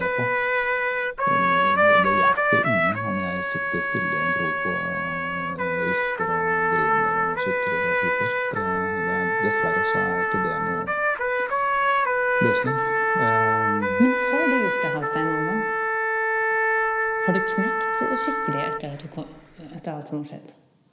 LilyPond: \new Staff \with { instrumentName = "trumpet" } { \time 4/4 \tempo 4 = 102 b'2 cis''4 d''8 cis''8 | d''8 e''8 cis''2.~ | cis''4. b'4 a'4.~ | a'8 b'2 a'4.~ |
a'2~ a'8 d''8 b'8 cis''8~ | cis''8 b'4 a'2 b'8~ | b'4. a'2~ a'8~ | a'1 | }